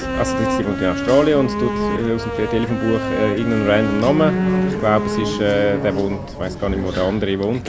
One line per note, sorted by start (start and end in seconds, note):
0.00 0.63 C4
0.63 1.31 C#4
1.33 2.00 G#3
2.00 2.68 A#3
2.68 3.36 C4
3.37 4.04 C#4
4.04 4.72 F#3
4.75 5.42 G#3
5.42 6.11 C#3